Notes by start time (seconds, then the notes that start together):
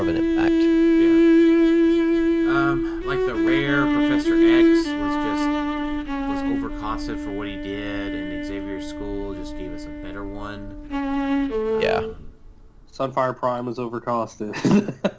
0.00 E4
3.01 F#4
3.34 E4
3.64 D4
4.24 E4
4.84 D4
6.06 C#4
6.67 D4
10.90 C#4
11.50 A3